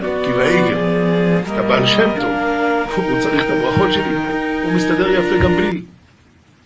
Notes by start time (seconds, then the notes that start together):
0.00 B3 F#4 D5
0.73 F3 G#4
1.44 G3 A#3 A#4 D#5
2.15 A#3 D4 F5
2.89 D#4 G5
3.58 D#3
4.31 D#4
4.67 G#5
5.02 D4 F4 A#5